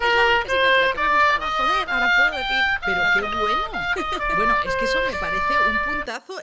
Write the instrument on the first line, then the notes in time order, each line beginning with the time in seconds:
oboe
0.00 A#4
0.48 C5
0.96 D5
1.40 D#5
1.87 F5
2.31 G5
2.82 F5
3.22 D#5
3.73 F5
3.96 D#5
4.19 D5
4.65 C5
5.12 D5